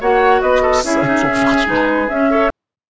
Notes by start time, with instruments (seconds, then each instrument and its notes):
0.00 bassoon A#3, clarinet F#4, oboe C#5, flute F#5
0.41 bassoon B3, oboe B4, flute D#5
0.62 oboe A4
0.83 bassoon C#4, clarinet E4, oboe G#4, flute E5
1.05 clarinet D#4
1.27 clarinet C#4
1.65 bassoon G#3, clarinet D#4, flute B4
2.09 bassoon C#4, clarinet C#4, flute E5
2.30 clarinet A4, oboe C#5